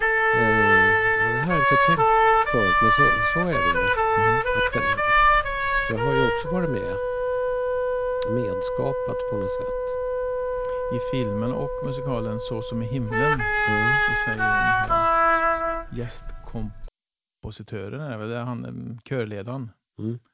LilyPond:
\new Staff \with { instrumentName = "oboe" } { \time 4/4 \tempo 4 = 121 a'2. cis''4 | a'4 d''2 cis''8 b'8 | a'4 b'8 cis''8 d''4 cis''4 | ais'4 b'2.~ |
b'1~ | b'1~ | b'2~ b'8 a'8 gis'4~ | gis'4 fis'4 e'2 | }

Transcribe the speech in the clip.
Eh, ja, det här har jag inte tänkt förut, men så, så är det ju. Mhm. Att, så jag har ju också varit med, medskapat på något sätt. I filmen och musikalen Så som i himlen Ja. så säger den här äh, gästkompositören, är väl, det han, körledaren, Mm.